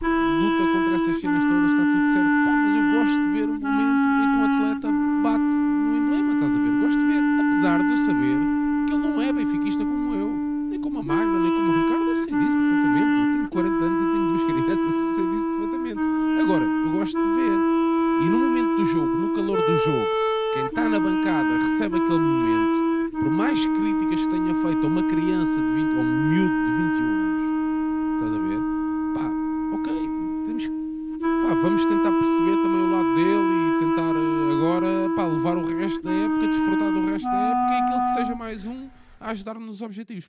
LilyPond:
\new Staff \with { instrumentName = "clarinet" } { \time 4/4 \tempo 4 = 50 e'4 d'2 cis'4 | d'1~ | d'4~ d'16 e'4 d'4 e'8.~ | e'4~ e'16 dis'4 e'4.~ e'16~ |
e'16 a'4 dis'4 e'4 dis'8.~ | dis'1~ | dis'2 e'2~ | e'2 dis'4 b4 | }